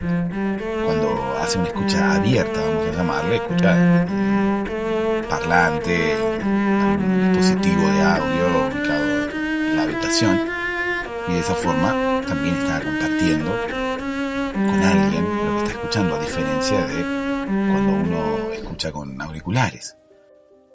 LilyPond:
\new Staff \with { instrumentName = "cello" } { \time 4/4 \tempo 4 = 103 f8 g8 a4 ais4 g4 | a4 ais4 f4 g4 | a4 ais4 a4 g4 | fis4 g4 c'4 d'4 |
dis'4 e'4 f'4 ais4 | c'4 cis'4 dis'4 ais8 c'8 | cis'4 g4 gis4 ais4 | c'4 cis'4 g4 a4 | }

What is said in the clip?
Cuando hace una escucha abierta, vamos a llamarle, escucha parlante, algún dispositivo de audio ubicado en la habitación, y de esa forma también está compartiendo con alguien lo que está escuchando, a diferencia de cuando uno escucha con auriculares.